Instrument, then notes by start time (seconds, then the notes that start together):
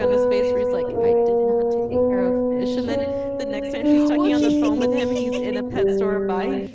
tuba
0.00 B3
0.94 A#3
1.91 B3
2.87 C#4
3.81 D4
4.76 B3
5.74 G3